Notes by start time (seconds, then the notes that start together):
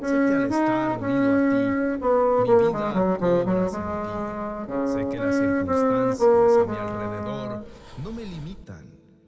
0.00 C#4
0.49 D#4
1.00 C#4
2.01 B3
2.46 A#3
2.72 G#3
2.93 F#3
3.20 F3
3.45 F#3
3.71 G#3
4.67 C#3
5.16 C#4
5.66 C4
6.19 A#3
6.65 G#3